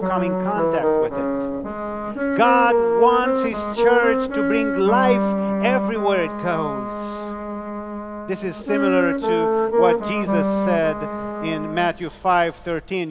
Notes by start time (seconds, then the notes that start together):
0.00 F#3
0.55 E3
0.80 D#3
1.09 C#3
1.63 G#3
2.14 C#4
2.41 C4
2.67 A#3
3.22 C4
3.51 G#3
3.75 A#3
4.00 C4
4.29 C#4
4.85 G3
5.93 G#3
8.65 C#4
9.21 A3
9.71 A#3
9.99 G#3
10.25 G3
10.81 G#3